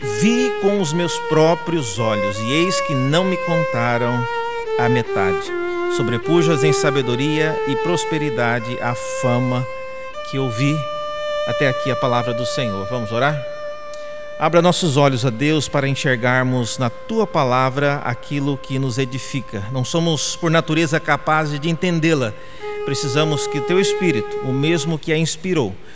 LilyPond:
\new Staff \with { instrumentName = "violin" } { \time 4/4 \tempo 4 = 77 gis'4 ais'4. c''8 cis''4 | c''4 ais'4 a'8 g'8 f'4 | g'4 a'2 c''4~ | c''4 d''2.~ |
d''2.~ d''16 c''8.~ | c''1~ | c''1~ | c''4 gis'2. | }